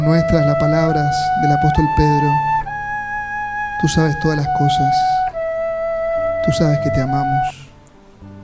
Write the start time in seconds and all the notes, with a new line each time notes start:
0.00 E5
0.88 F#5
1.74 A5
2.65 G#5
4.42 F#5
5.32 E5
7.05 F#5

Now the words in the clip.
nuestras las palabras del apóstol Pedro. Tú sabes todas las cosas. Tú sabes que te amamos.